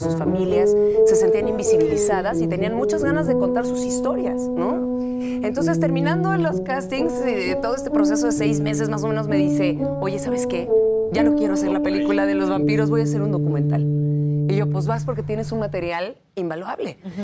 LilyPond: \new Staff \with { instrumentName = "tuba" } { \time 4/4 \tempo 4 = 129 e8 fis8 gis4 a4 b8 a8 | gis8 fis8 e8 fis8 gis8 e8 b4~ | b1 | e2 fis4 b4 |
cis'4 d'4 d2 | d'4 cis'4 b4 a4 | d'2. d4~ | d1 | }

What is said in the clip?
sus familias, se sentían invisibilizadas y tenían muchas ganas de contar sus historias, ¿no? Entonces, terminando los castings y todo este proceso de seis meses más o menos, me dice, oye, ¿sabes qué? Ya no quiero hacer la película de los vampiros, voy a hacer un documental. Y yo, pues vas porque tienes un material invaluable.